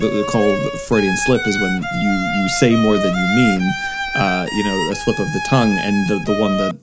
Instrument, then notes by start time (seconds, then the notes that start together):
violin
0.00 C#5
0.92 G#5
1.34 F#5
1.82 F5
2.69 D#5
3.13 F5
3.59 G5
4.46 A#5
4.91 G#5
6.26 D#5